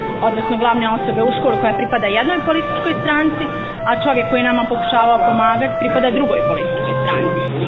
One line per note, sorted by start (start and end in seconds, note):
0.00 0.90 A4
0.95 1.88 G4
1.88 3.75 D5
3.77 4.71 E5
4.71 5.62 F5
5.62 6.09 E5
6.11 6.58 D5
6.58 7.48 C5